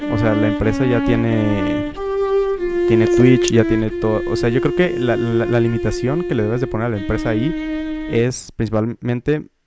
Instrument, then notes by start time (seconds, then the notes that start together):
viola
0.00 D4
0.62 C#4
1.28 D4
1.95 G4
2.57 F4
3.52 E4
3.89 F4
6.94 D#4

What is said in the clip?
O sea, la empresa ya tiene... Tiene Twitch, ya tiene todo... O sea, yo creo que la, la, limitación que le debes de poner a la empresa ahí es principalmente